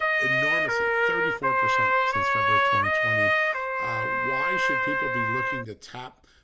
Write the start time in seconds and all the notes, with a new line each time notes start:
0.00 D#5
0.67 A#4
1.42 C5
2.12 C#5
2.82 D#5
3.54 C5